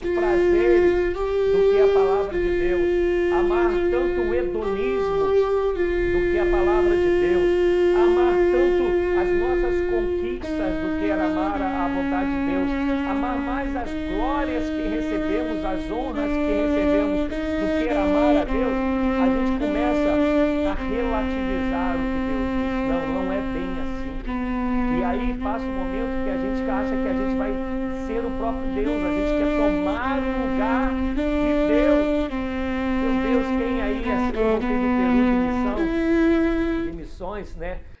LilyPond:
\new Staff \with { instrumentName = "viola" } { \time 4/4 \tempo 4 = 52 f'4 g'4 f'2 | g'4 f'2.~ | f'4 dis'4 cis'2 | dis'2 d'4 dis'8 d'8 |
c'4 d'4 c'2~ | c'4 b4 c'2~ | c'4 d'4 c'4 d'4 | c'4. b16 a16 b4 e'4 | }